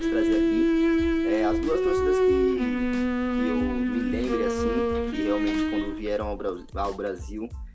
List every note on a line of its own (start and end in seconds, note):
0.00 1.71 E4
1.71 2.56 F#4
2.56 4.27 B3
4.27 5.12 A#3
5.12 5.98 D#4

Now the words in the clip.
de trazer aqui. É, as duas torcidas que, que eu me lembre assim, que realmente quando vieram ao, Brasil